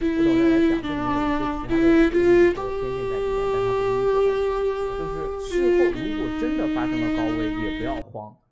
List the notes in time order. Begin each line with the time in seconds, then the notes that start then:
0.01 E4
0.82 D4
1.69 E4
2.12 F4
2.55 G4
5.50 F4
5.94 D#4